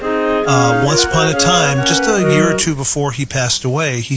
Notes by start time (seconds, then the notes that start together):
0.00 C4 D#4 G#4 D#5
0.45 C#4 F5
0.67 D#4
0.85 A#3 F4 A#4 C#5
0.96 F#5
1.10 F#4 C5
1.30 C#4 G#4 C#5 F5
1.54 B3
1.74 A#3 C#4 F#5
1.96 B4
2.16 F#3 F#4 A#4 D#5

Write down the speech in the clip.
uh, once upon a time, just a year or two before he passed away, he